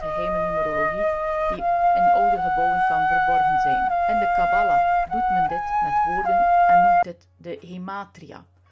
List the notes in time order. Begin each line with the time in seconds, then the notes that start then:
0.00 D#5
1.58 F5
2.36 F#5
3.89 F5
5.08 F#5
5.48 G#5
6.25 F5